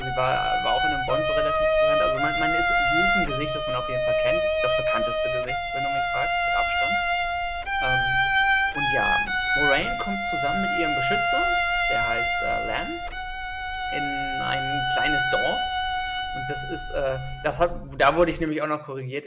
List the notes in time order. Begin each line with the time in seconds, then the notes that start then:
0.00 F#5
1.09 D#5
2.17 F5
3.28 D#5
5.47 F5
7.65 G5
8.74 G#5
9.26 F#5
9.83 F5
13.11 F#5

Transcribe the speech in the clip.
sie war, war auch in einem Bond so relativ bekannt. Also man, man ist, sie ist ein Gesicht, das man auf jeden Fall kennt. Das bekannteste Gesicht, wenn du mich fragst, mit Abstand. Ähm, und ja, Moraine kommt zusammen mit ihrem Beschützer, der heißt äh, Lan in ein kleines Dorf. Und das ist, äh, das hat, da wurde ich nämlich auch noch korrigiert.